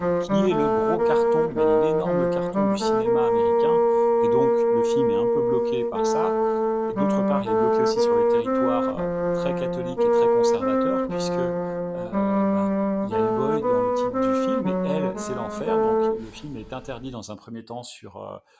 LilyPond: \new Staff \with { instrumentName = "bassoon" } { \time 4/4 \tempo 4 = 119 f8 g8 a4 ais4 dis4 | f4 g8 a8 ais2~ | ais2.~ ais8. a16~ | a4.~ a16 g4 a4 ais16~ |
ais8. c'4 f2 ais16~ | ais4 c'4 f2 | g2 a4 b4 | c'4 fis4 gis4 a4 | }